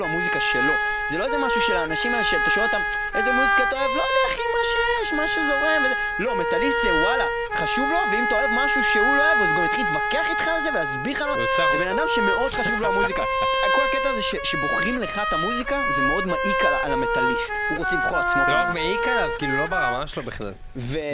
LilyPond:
\new Staff \with { instrumentName = "oboe" } { \time 4/4 \tempo 4 = 96 gis'2 ais'4 gis'4~ | gis'4 g'4 c''4 ais'4 | gis'2 ais'2 | gis'1~ |
gis'2 c''4 ais'4 | gis'8 ais'8 c''2 cis''4 | dis''4 cis''4 c''4 ais'4 | gis'8 fis'8 f'4 ais'4 gis'8 fis'8 | }